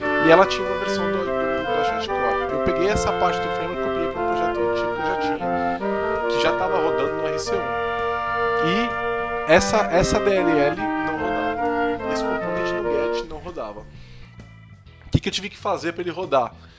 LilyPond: <<
  \new Staff \with { instrumentName = "flute" } { \time 4/4 \tempo 4 = 145 d''2. e''4 | f''4 g''8. f''16 e''4 f''4~ | f''4 e''4 f''4 d''4 | g''4 f''4 dis''4 d''4 |
dis''2 f''2~ | f''2. g''8 f''8 | dis''4 f''4 g''4 f''4~ | f''4 dis''2 d''4 | }
  \new Staff \with { instrumentName = "oboe" } { \time 4/4 a'4 b'2 c''4~ | c''4 d''4 c''2~ | c''2. ais'4~ | ais'4 a'4 ais'2~ |
ais'2 d''2~ | d''1 | c''4 ais'8 gis'8 g'4 c''4 | ais'4 c''8 ais'8 a'4 ais'4 | }
  \new Staff \with { instrumentName = "clarinet" } { \time 4/4 fis'2 g'2 | a'4 g'2 a'4~ | a'4 g'4 f'2 | dis'8 d'8 c'4 g'4 f'4 |
g'2 ais'2~ | ais'2. b'4 | g'4 f'4 dis'2 | d'4 c'4 f'2 | }
  \new Staff \with { instrumentName = "bassoon" } { \time 4/4 d'4 b4 g4 c'4 | b8 a8 b4 c'4 f4~ | f4 c'4 a4 ais4 | dis4 f4 g8 a8 ais4 |
dis2 ais2~ | ais2. g4 | c'4 d'4 dis'4 a4 | ais4 a4 f4 ais4 | }
>>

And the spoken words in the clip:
e ela tinha uma versão do, do, do Core. Eu peguei essa parte do framework e copiei para o projeto antigo que eu já tinha, que já estava rodando no RC1. E essa, essa DLL não rodava. Esse componente no GET não rodava. O que, que eu tive que fazer para ele rodar?